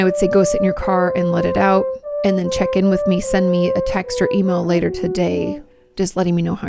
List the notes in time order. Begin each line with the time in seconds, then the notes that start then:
0.00 D5
0.79 C5
2.02 D5
2.43 C5
2.81 D5
3.21 C5
4.03 B4
4.43 C5
4.64 E4
4.85 F#4
5.26 D4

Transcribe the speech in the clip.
I would say, go sit in your car and let it out. And then check in with me, send me a text or email later today just letting me know how